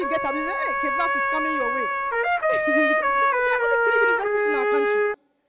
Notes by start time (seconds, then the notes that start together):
0.00 C#5
2.11 A#4
2.23 F5
2.41 D#5
3.02 C#5
3.32 B4
3.59 A#4
4.23 G#4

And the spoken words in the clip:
you get up, you say, hey, Kivas is coming your way. you, you, because there are only three universities in our country.